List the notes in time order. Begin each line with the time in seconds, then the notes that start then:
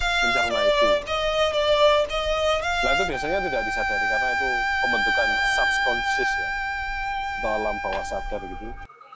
0.00 F5
0.50 D5
1.06 D#5
1.52 D5
2.09 D#5
2.61 F5
3.11 G5